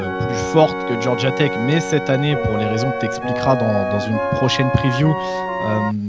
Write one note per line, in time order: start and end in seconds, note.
0.00 2.27 F#3
0.00 2.29 C#4
0.00 2.28 A#4
0.00 3.20 F#5
2.28 3.22 A#3
2.28 4.11 F#4
2.28 3.19 C#5
3.20 4.11 B3
3.20 4.10 D#5
3.20 5.02 G#5
4.10 5.02 C#4
4.10 5.02 F4
4.10 5.91 C#5
5.02 5.91 F#3
5.02 5.47 F#4
5.02 5.91 A#5
5.47 5.91 F4